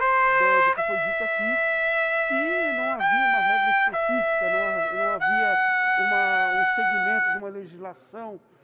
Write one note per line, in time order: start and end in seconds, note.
0.00 0.74 C5
0.76 2.98 E5
2.99 3.91 G5
3.93 5.20 E5
5.20 7.40 F#5